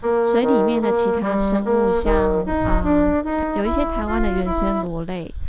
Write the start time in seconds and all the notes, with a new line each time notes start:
0.02 A#3
0.42 D#3
0.81 A#3
1.21 G3
1.65 A#3
2.03 D#3
2.46 D#4
2.83 D4
3.24 D#4
3.64 E4
4.06 F4
4.45 E4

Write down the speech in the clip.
水里面的其他生物像，像、呃、啊有一些台湾的原生螺类，